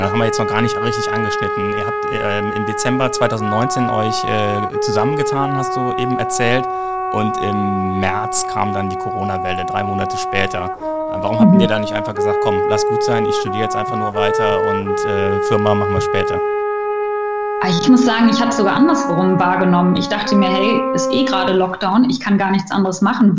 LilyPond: \new Staff \with { instrumentName = "trombone" } { \time 4/4 \tempo 4 = 89 gis'1~ | gis'4 fis'2 gis'4 | fis'1~ | fis'1 |
dis'2 gis'2 | fis'4 a'4 gis'2~ | gis'2. cis'4~ | cis'2 c'2 | }